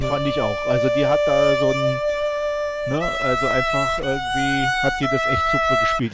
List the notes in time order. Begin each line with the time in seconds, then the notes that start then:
0.01 D5
3.00 E5
4.02 F#5
5.02 E5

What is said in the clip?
fand ich auch. Also die hat da so ein, ne, also einfach irgendwie hat die das echt super gespielt.